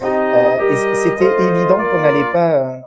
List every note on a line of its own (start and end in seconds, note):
0.00 0.57 C4
0.00 0.58 D#4
0.00 0.58 G4
0.00 1.78 D#5
0.58 1.18 G3
0.58 1.17 G4
0.58 1.17 A#4
1.17 1.77 A3
1.17 2.36 F4
1.17 1.76 C5
1.76 2.36 A#3
1.76 2.36 A#4
1.76 2.36 D5